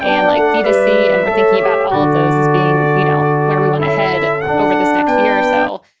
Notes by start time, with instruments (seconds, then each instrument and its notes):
0.00 tuba B3, trombone D4, horn D5, trumpet G5
0.35 tuba A3, trumpet F#5
0.63 tuba G3, trombone B4, trumpet E5
1.25 tuba A3, trombone A4, horn C#5
1.60 trombone G4
1.90 tuba D3, trombone F#4, horn A4, trumpet D5
3.77 tuba C#4, trombone E4, trumpet E5
4.41 tuba D4, trombone D4, trumpet F#5
5.06 tuba B3, horn B4, trumpet G5